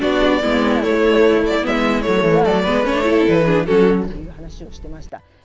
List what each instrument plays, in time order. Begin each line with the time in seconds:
0.00 cello B3, viola D4, violin F#4 D5
0.41 cello G#3, viola B3, violin E4
0.81 cello A3, viola A3, violin C#5
1.46 violin D5
1.61 cello G#3, viola B3, violin E5
2.01 viola A3, violin C#5
2.07 cello F#3
2.23 cello E3
2.43 cello F#3, violin A4 D5
2.62 cello G#3, viola B3, violin B4
2.84 cello A3, viola C#4, violin C#5
2.94 viola D4
3.03 viola E4, violin A4
3.28 cello E3, violin B4
3.45 viola D4, violin G#4
3.65 cello F#3, viola C#4, violin F#4 A4